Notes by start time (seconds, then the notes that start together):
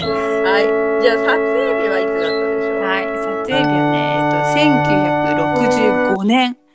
0.00 A3 C#4 A4 E5
3.49 D3 D4 F#5
4.86 D4
5.51 B3 B4